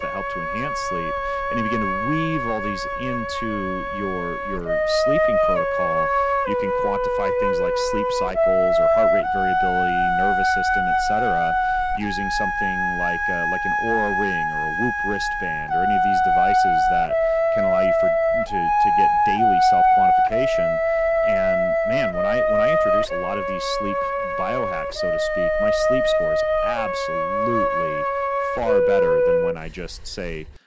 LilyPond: \new Staff \with { instrumentName = "flute" } { \time 4/4 \tempo 4 = 65 cis''1~ | cis''4 dis''4 cis''4 b'4~ | b'4 e''4 fis''2~ | fis''4 gis''2.~ |
gis''4 fis''4. e''4. | gis''4 fis''4 e''2 | dis''4 cis''2 dis''4~ | dis''4 cis''2 b'4 | }